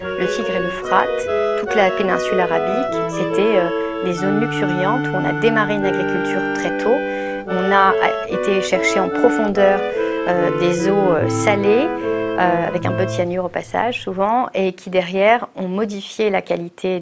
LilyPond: <<
  \new Staff \with { instrumentName = "clarinet" } { \time 4/4 \tempo 4 = 145 cis''2 dis''4 e''4 | fis''8 e''8 dis''4 e''4. d''8 | cis''2 fis''2~ | fis''2 g''2~ |
g''2 fis''4 e''4 | d''4 e''4 fis''4 e''8 d''8 | c''4 b'2 a'4 | b'4 c''4 b'4 c''4 | }
  \new Staff \with { instrumentName = "clarinet" } { \time 4/4 ais'8 b'8 cis''4 b'2 | cis''4 b'2 a'8 gis'8 | a'1~ | a'2 ais'2 |
b'2 d''4 cis''4 | b'4 a'2 b'4~ | b'8 a'4. gis'4 e'4~ | e'1 | }
  \new Staff \with { instrumentName = "clarinet" } { \time 4/4 fis'2. gis'4 | fis'2 b4 e'4~ | e'2 d'2~ | d'1~ |
d'2 a'2 | fis'4 e'4 d'4 b4 | e'4 f'4 e'8 d'8 c'4 | b4 a4. gis8 a4 | }
  \new Staff \with { instrumentName = "tuba" } { \time 4/4 fis8 gis8 ais8 fis8 b8 ais8 gis4 | ais4 b8 a8 gis8 fis8 e4 | a2 d2~ | d2 g2~ |
g2 fis8 g8 a4 | b4 cis'4 d'4 gis4 | a4 d4 e4 a,4 | gis4 a4 e4 a,4 | }
>>